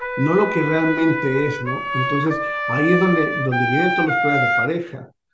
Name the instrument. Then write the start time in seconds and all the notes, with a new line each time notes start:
trumpet
0.00 B4
1.65 C#5
2.29 D5
3.50 G5
4.07 F5